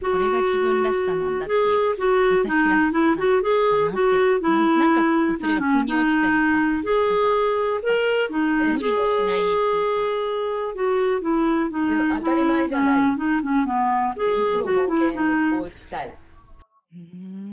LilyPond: \new Staff \with { instrumentName = "clarinet" } { \time 4/4 \tempo 4 = 123 fis'2. gis'4 | fis'4 dis'4 e'8 fis'8 gis'4 | fis'4 e'2 dis'8 cis'8 | dis'2 gis'2 |
ais'4 dis'4 gis'2~ | gis'2 fis'4 e'4 | dis'4 e'4 cis'4 dis'8 cis'8 | b4 gis'4 fis'8 e'8 dis'4 | }